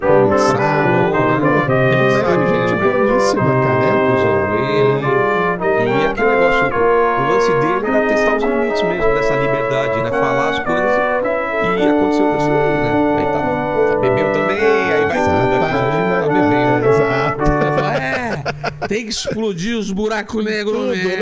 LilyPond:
<<
  \new Staff \with { instrumentName = "trumpet" } { \time 4/4 \tempo 4 = 107 g'8 a'8 b'4 c''8 d''8 dis''4 | d''2 c''2~ | c''4 d''4 dis''8 g''8 f''4 | cis''2 dis''4 e''4~ |
e''2 fis''4 d''4 | e''4 fis''2.~ | fis''4 e''4 fis''4 g''4~ | g''4 fis''4 e''4 d''4 | }
  \new Staff \with { instrumentName = "horn" } { \time 4/4 d'4 g'4. b'8 c''4~ | c''4 b'4 g'2 | gis'2 ais'4 c''4 | ais'2 gis'2 |
cis''2. b'4~ | b'8 a'2.~ a'8 | b'2 a'4 g'4 | a'1 | }
  \new Staff \with { instrumentName = "trombone" } { \time 4/4 b8 c'8 d'4 dis'8 f'8 g'4 | gis'4 g'8 f'8 dis'2~ | dis'4 f'4 dis'8 cis'8 c'4 | f'2 dis'4 cis'8 dis'8 |
e'2 cis'4 fis'4 | e'4 d'2.~ | d'2 cis'4 d'4 | e'4 d'4 cis'4 fis'4 | }
  \new Staff \with { instrumentName = "tuba" } { \time 4/4 g4. f8 dis8 d8 c4 | f4 g4 c4 c'8 ais8 | gis4 g8 f8 g4 a4 | ais2 c'4 cis'4 |
a2 ais4 b4 | cis'4 d'4 d4 d'8 cis'8 | b8 a8 g4 a4 b4 | cis'4 d'4 a4 d4 | }
>>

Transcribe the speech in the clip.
coração Conversava. bom, né? Pô, a gente moleque, sabe que ele gente não é o que- boníssima, cara. O que é. acusam ele. E aquele negócio, o, o lance dele era testar os limites mesmo dessa liberdade, né? Falar as coisas e, e aconteceu disso daí, né? Aí tava, tá, bebeu também, aí vai tudo. Aqui aí não vai, tá vai. bebendo. É, aqui. exato. Você vai falar, é, tem que explodir os buracos negros Tudo, né?